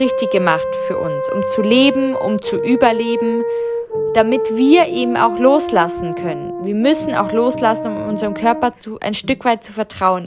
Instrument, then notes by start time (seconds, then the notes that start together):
horn
0.00 C5
2.43 A#4
3.90 A4
4.86 F4
6.79 D#4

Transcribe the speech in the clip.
Richtige macht für uns, um zu leben, um zu überleben, damit wir eben auch loslassen können. Wir müssen auch loslassen, um unserem Körper zu, ein Stück weit zu vertrauen,